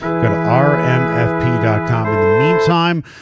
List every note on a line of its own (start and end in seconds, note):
0.00 2.04 E3
0.00 2.71 E4
0.00 2.03 G#4
0.00 2.03 B4
2.03 2.71 A3
2.03 2.71 A4
2.03 2.71 C5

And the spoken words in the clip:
go to rmfp.com. In the meantime,